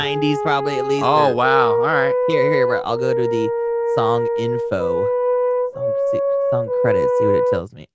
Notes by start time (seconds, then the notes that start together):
0.00 G#4
1.42 A#4
1.89 B4
2.88 A#4
4.76 B4
5.73 C#5
6.67 B4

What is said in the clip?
90s probably at least. Oh or- wow! All right. Here, here, bro. I'll go to the song info, song see, song credits. See what it tells me.